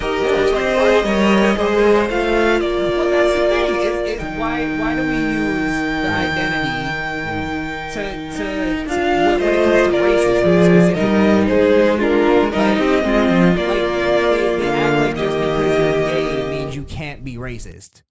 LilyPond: <<
  \new Staff \with { instrumentName = "violin" } { \time 4/4 \tempo 4 = 115 dis''1 | f''4 d''2. | g''1~ | g''1~ |
g''4 f''4 dis''4 d''4~ | d''4 dis''4 c''4 ais'4 | dis''2 d''2 | f''4 dis''2. | }
  \new Staff \with { instrumentName = "violin" } { \time 4/4 ais'4 c''4 cis''4 c''4~ | c''4 ais'2.~ | ais'1~ | ais'1~ |
ais'2 c''4 ais'4 | gis'4 ais'4 gis'4 f'4 | ais'8 g'8 f'2.~ | f'4 g'2. | }
  \new Staff \with { instrumentName = "viola" } { \time 4/4 g'4. gis'8 ais'4 gis'4 | f'1 | dis'1~ | dis'1~ |
dis'4 f'2.~ | f'4 dis'2 d'4 | dis'4 c'4 ais2~ | ais1 | }
  \new Staff \with { instrumentName = "cello" } { \time 4/4 dis'8 d'8 c'4 g4 gis4 | a4 ais2. | dis1~ | dis1 |
dis'4 d'4 a4 ais4 | f4 g4 gis4. ais16 gis16 | g8 c'8 gis8 f8 ais2 | d4 dis2. | }
>>